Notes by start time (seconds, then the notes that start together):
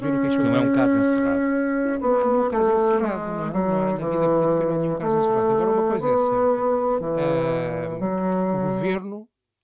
0.00 C#4
2.00 B3
2.51 A3
3.01 G#3
3.52 F#3
3.99 E3
5.01 A3
6.00 B3
7.00 E3
7.99 F#3